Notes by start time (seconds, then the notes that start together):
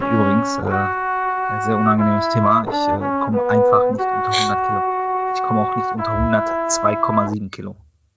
0.00 C#4
0.70 F#4
1.98 E4
2.71 D4
2.99 C#4
3.31 B3
3.98 F#4
5.98 E4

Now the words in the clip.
Übrigens, äh, ein sehr unangenehmes Thema. Ich äh, komme einfach nicht unter 100 Kilo. Ich komme auch nicht unter 102,7 Kilo.